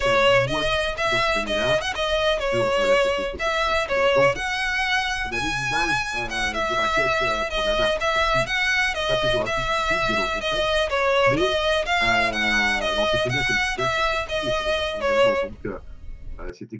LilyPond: \new Staff \with { instrumentName = "violin" } { \time 4/4 \tempo 4 = 124 cis''4 dis''4 e''4 dis''8. fis''16 | dis''4 cis''2 e''4 | cis''4 fis''2 gis''4~ | gis''4 fis''8 e''2 dis''8~ |
dis''8 e''4 fis''4 dis''4 e''8~ | e''4. dis''4 cis''4 dis''8~ | dis''8 f''4 fis''4 dis''4 fis''8~ | fis''8 e''4 dis''4. cis''4 | }